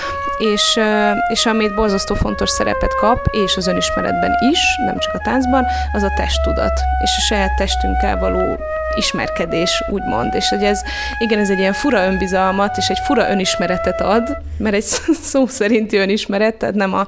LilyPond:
\new Staff \with { instrumentName = "flute" } { \time 4/4 \tempo 4 = 133 cis''4 dis''4 f''4 dis''4~ | dis''4 cis''4 c''4 cis''4 | dis''4 f''4 fis''4 dis''8 gis''8 | fis''4 gis''4 e''4 fis''4 |
gis''4 fis''4 e''4 dis''4 | cis''8 dis''8 e''4 fis''2 | gis''1 | fis''4.~ fis''16 e''2~ e''16 | }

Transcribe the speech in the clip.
és, és amit borzasztó fontos szerepet kap, és az önismeretben is, nem csak a táncban, az a testtudat, és a saját testünkkel való ismerkedés, úgymond. És hogy ez, igen, ez egy ilyen fura önbizalmat, és egy fura önismeretet ad, mert egy szó szerinti önismeret, tehát nem a,